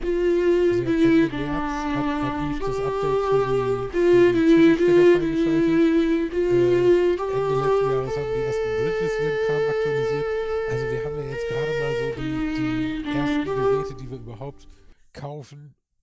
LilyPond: \new Staff \with { instrumentName = "viola" } { \time 4/4 \tempo 4 = 138 f'2 e'4 d'4~ | d'2 g'2~ | g'4 f'4 e'4 f'4 | e'2~ e'8 f'4.~ |
f'8 g'2 a'4.~ | a'1~ | a'2 ais'2 | dis'2 d'4 g'4 | }